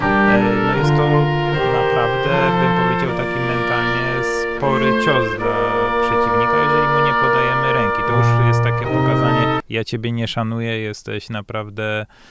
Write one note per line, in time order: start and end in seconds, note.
0.00 0.76 G3
0.00 0.75 D4
0.00 0.38 G4
0.00 1.53 A#4
0.39 0.76 A4
0.76 1.53 D3
0.76 1.55 F4
0.76 2.30 A#4
1.53 2.29 D#3
1.53 2.30 G4
1.53 3.06 C5
2.29 3.06 F3
2.29 8.84 F4
2.29 3.07 A4
3.07 4.61 A#3
3.07 4.61 A#4
3.07 4.60 D5
4.62 5.38 A3
4.62 5.38 C5
4.62 5.40 C5
5.38 8.07 A#3
5.38 9.24 A#4
5.38 8.84 D5
8.07 8.84 A#2
8.84 9.60 C3
8.84 9.60 D#4
8.84 9.60 D#5
9.24 9.60 A4